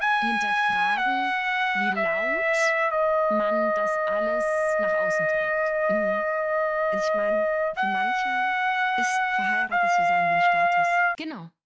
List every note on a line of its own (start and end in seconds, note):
0.00 0.97 G#5
0.97 1.94 F#5
1.95 2.90 E5
2.90 7.74 D#5
7.76 9.70 F#5
9.70 11.15 F5